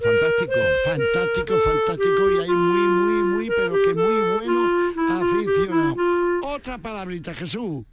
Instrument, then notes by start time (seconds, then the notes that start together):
clarinet
0.00 A#4
0.47 C5
0.96 A#4
1.47 A4
1.97 G4
2.44 F4
3.46 A#4
3.70 G4
3.94 A4
4.44 F4
4.93 E4
5.18 F4
5.44 G4
5.68 E4
5.94 F4